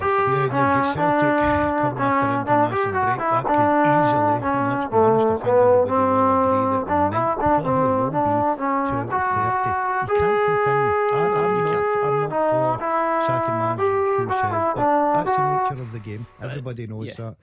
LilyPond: \new Staff \with { instrumentName = "trombone" } { \time 4/4 \tempo 4 = 122 g'4 cis'4 d'2 | cis'4 d'8 g'8 fis'8 e'8 d'4~ | d'4 cis'4 a4 b4 | c'2 d'8 e'8 d'8 c'8~ |
c'8 d'4 cis'4 fis'4.~ | fis'8 gis'2.~ gis'8~ | gis'4 dis'4 e'2 | g'4 fis'8 e'8 d'4 fis'4 | }